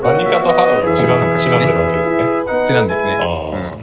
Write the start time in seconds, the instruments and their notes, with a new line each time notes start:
0.00 tuba A#3, trombone F#4, horn C#5, trumpet F#5
0.24 trumpet E5
0.42 tuba B3, horn B4, trumpet D#5
0.82 tuba E3, trombone G#4, trumpet E5
2.04 tuba E4
2.46 tuba B3, trombone D#4, trumpet F#5
2.70 tuba A3
2.87 tuba G#3, trombone E4, trumpet G#5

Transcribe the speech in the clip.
何かとハロウィンちなんちなんでるわけですね。ちなんでるね。ああ、うん。